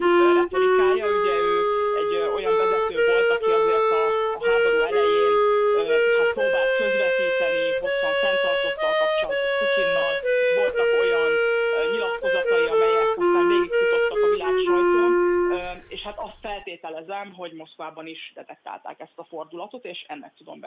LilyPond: \new Staff \with { instrumentName = "clarinet" } { \time 4/4 \tempo 4 = 123 f'4 fis'4 gis'2~ | gis'4 a'4 ais'4 a'4~ | a'4 ais'4 gis'2 | ais'4 c''2. |
cis''2 dis''4 cis''4~ | cis''4 b'4 ais'2~ | ais'4 c''8 ais'8 a'4 f'4 | ais'4 gis'8 fis'8 f'2 | }